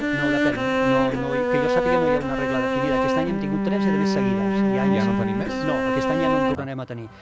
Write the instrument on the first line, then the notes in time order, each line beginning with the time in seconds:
cello
0.00 D4
0.55 C4
1.15 B3
2.21 C4
3.27 G3
5.47 C4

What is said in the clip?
no, depèn. No, no, que jo sàpiga no hi ha una regla definida. Aquest any hem tingut tres i, a més, seguides. Hi ha anys... Ja no en tenim més? No, aquest any ja no en tornarem a tenir.